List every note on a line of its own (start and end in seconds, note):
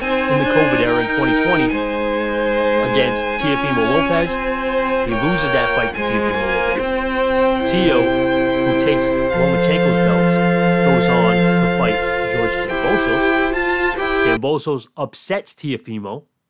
0.00 0.42 C4
0.00 3.38 D#4
0.00 0.87 C5
0.00 0.85 G#5
0.42 0.84 D4
0.85 1.69 D#4
0.85 1.71 A#4
0.85 1.68 G5
1.68 3.39 G#3
1.68 3.39 C5
1.68 5.06 G#5
3.38 4.24 C#4
3.38 7.61 F4
3.38 4.23 C#5
4.24 5.08 C4
4.24 5.07 C5
5.07 5.92 A#3
5.07 5.92 C#5
5.07 5.93 G5
5.93 6.34 G#3
5.93 14.37 C5
5.93 6.78 G#5
6.34 6.76 A#3
6.78 7.63 C4
6.78 9.29 G5
7.61 9.32 C3
7.61 9.30 E4
9.29 11.87 F3
9.29 12.70 A4
9.29 12.67 F5
11.89 12.69 F4
12.68 13.53 E4
12.68 13.52 G4
12.68 13.52 G5
13.52 13.94 F4
13.52 13.96 F4
13.52 13.95 A5
13.95 14.37 E4
13.95 14.37 G4
13.95 14.37 G5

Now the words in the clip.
in the COVID era in 2020 against Teofimo Lopez. He loses that fight to Teofimo Lopez. Tio, who takes Lomachenko's belts, goes on to fight George Kambosos. Kambosos upsets Teofimo.